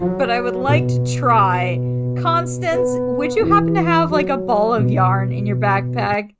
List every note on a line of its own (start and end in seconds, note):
0.00 0.67 F#3
0.67 2.72 B2
2.72 3.40 B3
3.42 4.09 E3
4.09 4.77 F#3
4.77 6.14 B2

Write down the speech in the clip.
but I would like to try Constance, would you happen to have like a ball of yarn in your backpack?